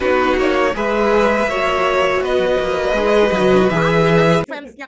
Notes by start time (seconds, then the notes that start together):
0.00 B3 D#4 F#4 B4
0.37 A#3 C#5
0.74 G#3 G#4 B4 E5
1.46 A#3 F#4 C#5
2.21 B3 B4 D#5
2.59 A#3
2.92 G#3 G#4
3.31 F#3 F#4
3.69 E3 G#4 E5